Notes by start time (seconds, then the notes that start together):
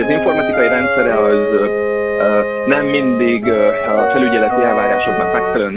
0.00 C4 G#4 D#5 G#5
0.27 G5
0.52 C#4 F5
0.80 C#5
1.08 G#3 D#5
1.63 C5
3.42 C#4 C#5 E5
3.96 A#3 F#4 F#5
4.49 B3 B4 D#5
5.05 F#3 A4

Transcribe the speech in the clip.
az informatikai rendszere az nem mindig a felügyeleti elvárásoknak megfelelően